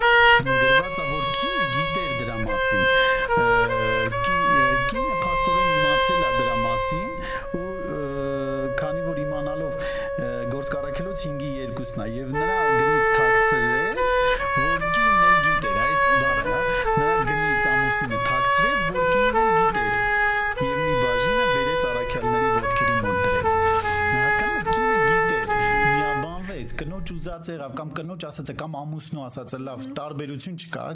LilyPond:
\new Staff \with { instrumentName = "oboe" } { \time 4/4 \tempo 4 = 73 ais'8 c''8 cis''2 c''4 | ais'8 c''8 cis''4 c''2~ | c''4 cis''2.~ | cis''2. a'4~ |
a'4 b'8 cis''8 d''4 cis''4 | b'8 a'8 gis'4 cis''4 b'8 a'8 | gis'4 b'2 a'8 cis''8 | b'8 a'8 gis'4 a'4 gis'4 | }